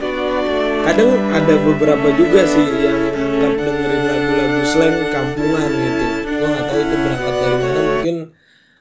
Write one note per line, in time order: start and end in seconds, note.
0.00 0.46 B3
0.00 1.80 D4
0.00 0.89 F#4
0.00 0.90 D5
0.46 0.91 A3
0.89 1.79 G3
0.89 1.79 B4
0.89 3.57 E5
1.79 2.24 A3
1.79 2.24 C#4
1.79 7.16 A4
2.24 2.67 B3
2.24 2.68 D4
2.67 3.12 C#4
2.67 3.13 E4
3.13 3.59 A3
3.13 3.56 C#4
3.56 5.35 D4
3.56 5.37 D4
3.56 5.36 F#5
5.36 6.23 C#4
5.36 6.27 E4
5.36 6.26 A5
6.23 6.68 D4
6.23 6.71 D4
6.23 8.05 F#5
6.71 7.16 C#4
6.71 7.16 E4
7.16 7.60 B3
7.16 8.05 F#4
7.16 7.61 D5
7.60 8.05 A3
7.60 8.05 C#5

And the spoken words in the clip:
Kadang ada beberapa juga sih yang nganggap dengerin lagu-lagu slang kampungan gitu. Gue nggak tahu itu berangkat dari mana mungkin